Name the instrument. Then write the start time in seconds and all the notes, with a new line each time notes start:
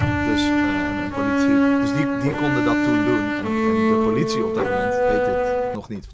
double bass
0.00 D4
1.11 C#4
2.32 D4
3.44 A3
4.63 B3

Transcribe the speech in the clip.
Dus, eh, en, en politie. Dus die, die konden dat toen doen. En, en de politie op dat moment deed dit nog niet.